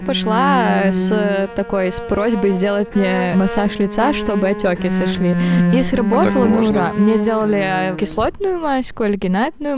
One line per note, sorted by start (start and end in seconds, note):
0.00 1.44 F#3
1.44 2.92 A#3
2.93 3.29 B3
3.29 3.64 A#3
3.64 4.75 G#3
4.77 5.14 F#3
5.15 5.89 F3
5.91 6.65 G3
6.66 7.40 G#3
7.41 8.15 D#3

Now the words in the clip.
пошла с такой с просьбой сделать мне массаж лица, чтобы отеки сошли. И сработало на можно? ура. Мне сделали кислотную маску, альгинатную